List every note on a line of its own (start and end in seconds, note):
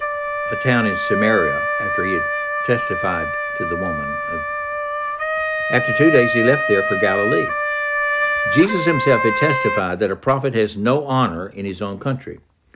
0.00 5.18 D5
5.19 7.48 D#5
7.48 8.64 D5
8.68 9.80 C5